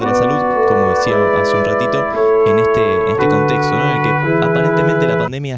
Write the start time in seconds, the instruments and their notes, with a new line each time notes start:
0.00 tuba B3, trombone F#4, horn B4, trumpet D5
0.54 tuba A3
1.06 tuba G#3, trombone E4
2.12 tuba A3, horn A4, trumpet C#5
3.17 tuba D3, trombone F#4, trumpet B4
4.22 tuba E3, trombone E4, horn G#4